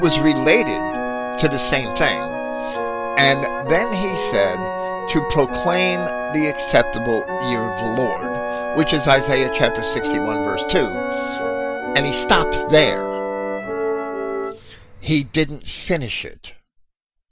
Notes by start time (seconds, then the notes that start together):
0.00 D#4 F#4 D#5 A#5
0.91 B3 G#5
1.81 F4 C#5
2.29 D#4
2.73 A#3 F4
3.18 B3
3.63 A#3 F#4 A#5
4.07 G#3 B4
4.55 F#3 C#5
4.99 A#4
5.47 B3 D#5 G#5
6.37 C#4 F4 C#5
7.27 F#3 F#4 A5
8.20 B3 D5 G#5
9.10 C#4 E4 A4
9.97 D4 F#5
10.48 C#4
10.90 B3 C#4 C#5
11.40 A#3
11.79 B3 D4 F#4
12.29 A3
12.73 G3 B4 E5
13.63 A3 C#4 A4
14.11 G4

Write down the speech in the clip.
was related to the same thing. And then he said, to proclaim the acceptable year of the Lord, which is Isaiah chapter 61, verse 2. And he stopped there. He didn't finish it.